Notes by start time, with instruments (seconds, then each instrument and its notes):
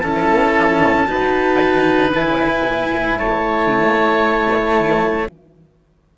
0.00 cello C#4, horn E4, oboe A4, trumpet A5
1.05 cello D#4, horn F#4, oboe B4
2.12 horn E4, cello E4, trumpet G#5
3.18 cello A3, oboe C#5, trumpet A5